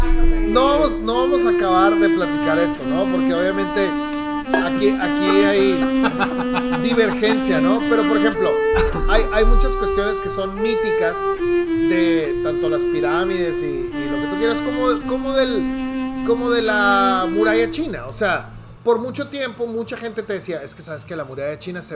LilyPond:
\new Staff \with { instrumentName = "viola" } { \time 4/4 \tempo 4 = 108 e'2 f'4 e'4 | d'4 c'4 d'2 | c'4 d'4 c'4 b4~ | b4 c'4 d'4 a'4 |
g'2. a'4 | g'8 f'8 e'4 f'2~ | f'4 d'2 c'4~ | c'2 b4 e'4 | }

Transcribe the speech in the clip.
no vamos, no vamos a acabar de platicar esto, ¿no? Porque obviamente aquí, aquí hay di- divergencia, ¿no? Pero por ejemplo, hay, hay muchas cuestiones que son míticas de tanto las pirámides y, y lo que tú quieras, como, como del, como de la muralla china, o sea. Por mucho tiempo, mucha gente te decía, es que sabes que la muralla china se